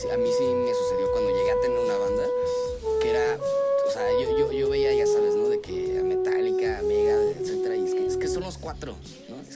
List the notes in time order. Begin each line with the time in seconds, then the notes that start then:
0.00 B4
2.82 A4
3.38 C#5
3.96 B4
4.24 A4
4.48 G#4
5.68 F#4
6.77 G#4
7.35 F#4